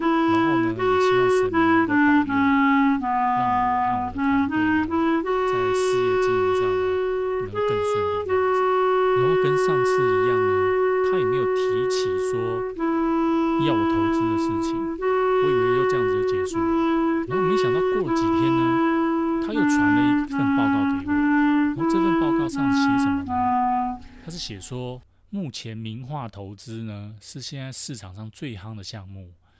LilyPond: \new Staff \with { instrumentName = "clarinet" } { \time 4/4 \tempo 4 = 80 e'4 fis'4 e'8 d'8 cis'4 | b4. cis'8 dis'8 e'8 fis'4~ | fis'2 gis'4 fis'4~ | fis'1~ |
fis'4 e'2. | fis'2 e'4 fis'4 | e'2 d'4 cis'4 | d'4 e'4 cis'4 b4 | }